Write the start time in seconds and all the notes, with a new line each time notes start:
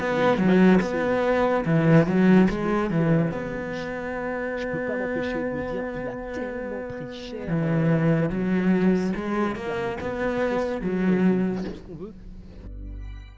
0.00 B3
0.37 F#3
0.81 B3
1.65 E3
2.06 F#3
2.49 G#3
2.90 E3
3.31 B3
7.47 E3
8.30 F#3
9.15 G#3
9.55 A#3
10.00 B3
10.81 F#3